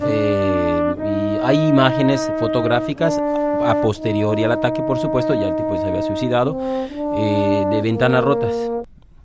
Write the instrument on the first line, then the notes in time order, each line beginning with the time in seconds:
horn
0.00 D4
0.97 D#4
2.94 D4
3.93 D#4
6.42 C4
6.89 D4
7.87 A#3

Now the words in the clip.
eh, y hay imágenes fotográficas a posteriori al ataque, por supuesto, ya el tipo se había suicidado, eh, de ventanas rotas.